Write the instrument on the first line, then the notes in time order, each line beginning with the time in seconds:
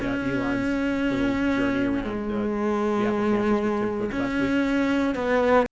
cello
0.00 C#4
2.03 G#3
4.11 C#4
5.14 B3